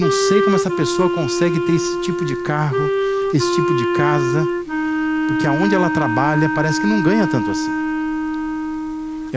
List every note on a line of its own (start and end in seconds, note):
0.00 0.65 G4
0.65 2.65 F4
2.69 3.36 G4
3.36 4.65 F4
4.65 9.32 D#4